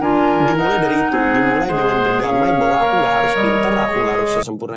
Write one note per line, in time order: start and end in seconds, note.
0.00 0.56 D4
0.00 0.57 F4
0.00 1.11 A#4
0.00 0.56 G#5
0.56 1.10 D#4
0.56 1.67 D#4
0.56 2.24 F#5
1.10 1.66 C4
1.10 1.66 G#4
1.67 2.22 G#3
1.67 2.78 G#4
1.67 2.22 C5
2.22 2.78 C#4
2.22 4.43 C#5
2.22 3.34 F5
2.78 3.34 A#3
2.78 3.88 A#4
3.34 3.89 G3
3.34 4.43 D#5
3.88 4.43 G#3
3.88 4.43 G#4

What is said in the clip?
dimulai dari itu, dimulai dengan berdamai bahwa aku nggak harus pinter, aku nggak harus sesempurna